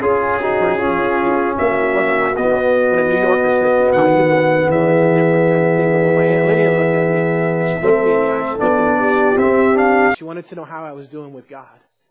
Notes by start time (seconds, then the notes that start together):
0.00 C#4 F4 G#4
0.41 D#4 F#4
0.77 C#4 F4
1.57 A#3 F#4 E5
2.36 B3 D#5
3.92 D#3 F#5
4.68 E3 G#4 E5
7.81 A3 C4 A4
8.57 B3 D4 D5
8.98 G4
9.35 C4 E5
9.74 D4 F5